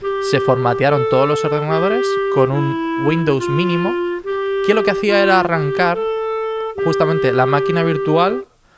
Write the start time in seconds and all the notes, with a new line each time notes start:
0.01 G4
0.85 A4
1.67 G4
2.51 E4
3.36 F4
4.23 G4
5.06 F4
5.51 G4
5.92 A4
6.75 G4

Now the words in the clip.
se formatearon todos los ordenadores con un Windows mínimo que lo que hacía era arrancar justamente la máquina virtual